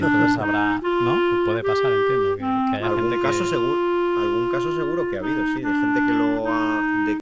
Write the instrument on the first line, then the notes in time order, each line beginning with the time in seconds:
clarinet
0.00 D4
0.39 D#4
0.81 F4
1.61 G4
2.38 C4
2.79 F4
5.19 D#4
5.60 D4
6.41 D#4